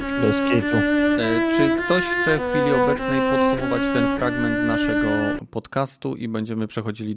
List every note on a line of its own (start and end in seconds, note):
0.00 0.60 C#4
0.61 1.19 D4
1.19 1.78 E4
1.78 2.37 F4
2.37 2.97 B3
2.98 3.58 C4
3.60 4.20 C#4
4.20 5.39 D4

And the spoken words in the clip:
Okay. Bez kitu. E, czy ktoś chce w chwili obecnej podsumować ten fragment naszego podcastu i będziemy przechodzili